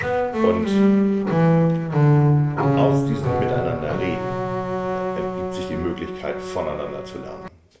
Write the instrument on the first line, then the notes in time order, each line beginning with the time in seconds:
double bass
0.01 B3
0.33 A3
0.64 G3
1.30 E3
1.93 D3
2.61 C#3
3.24 B2
3.91 F#3